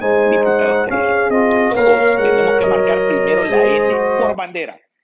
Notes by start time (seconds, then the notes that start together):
0.00 G#3 D#4 C5 G#5
0.44 F#5
0.89 C#4 G#4 F5
1.29 C4 F4 D#5
1.73 A#3 A#4 C#5 F5
2.17 G#3 F#5
2.62 F#3 D#5
3.49 G#3 G#4 C5
3.91 F#4